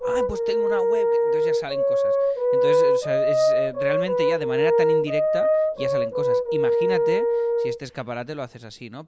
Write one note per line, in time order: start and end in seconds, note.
0.00 0.29 B4
0.29 1.65 A#4
1.67 2.35 C#5
2.35 3.02 B4
3.02 3.70 D#5
3.73 4.06 C#5
4.06 4.38 B4
4.38 5.06 A#4
5.06 5.75 D#5
5.76 6.10 C#5
6.11 6.45 B4
6.45 7.81 A#4